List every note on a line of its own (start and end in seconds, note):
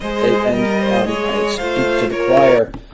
0.00 0.52 G#3
0.00 0.51 G#4
0.00 0.54 C5
0.00 1.56 D#5
0.51 1.05 G3
0.51 1.04 A#4
0.51 0.80 A#4
0.80 1.06 C5
1.04 1.58 G#3
1.04 1.56 G#4
1.04 1.57 C#5
1.56 2.10 A3
1.56 2.59 F4
1.56 2.10 C5
1.56 2.09 F5
2.10 2.59 A#3
2.10 2.59 A#4
2.10 2.59 C#5